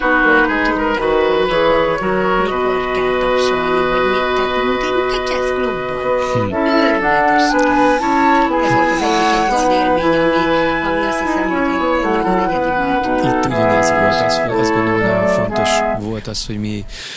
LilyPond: <<
  \new Staff \with { instrumentName = "flute" } { \time 4/4 \tempo 4 = 120 b'2. cis''4~ | cis''4 dis''2.~ | dis''1~ | dis''4 e''4 fis''4 gis''4 |
a''4 gis''4 fis''2 | gis''1 | fis''2. e''4~ | e''4 cis''4 d''4 e''4 | }
  \new Staff \with { instrumentName = "oboe" } { \time 4/4 fis'4 gis'8 ais'8 b'2 | ais'4 b'2.~ | b'1~ | b'4 a'2 b'4 |
cis''4 gis'4 cis''4 b'4~ | b'2. cis''4~ | cis''8 a'8 b'4. a'8 gis'4~ | gis'4 a'2 gis'4 | }
  \new Staff \with { instrumentName = "clarinet" } { \time 4/4 dis'2 fis'4 gis'4 | fis'1~ | fis'1~ | fis'4 e'4 d'2 |
e'2. dis'4 | e'1~ | e'4. cis'8 dis'4 b4~ | b4 e'4 a4 b4 | }
  \new Staff \with { instrumentName = "bassoon" } { \time 4/4 b8 ais8 gis4 dis4 e4 | fis4 b,2.~ | b,1 | b4 cis'4 d'4 b4 |
cis'4 b4 a4 b4 | e2 e'8 dis'8 cis'8 b8 | a8 fis8 b4 b,4 e4~ | e4 a4 fis4 gis4 | }
>>